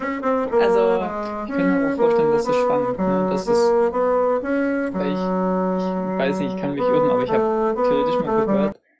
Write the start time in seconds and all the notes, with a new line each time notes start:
0.00 C#4
0.21 C4
0.51 A#3
0.99 G#3
1.48 C#4
1.97 A#3
2.44 B3
2.97 F#3
3.45 A#3
3.91 B3
4.42 C#4
4.93 F#3
6.76 B3
7.26 A3
7.74 B3
8.25 A3
8.46 G3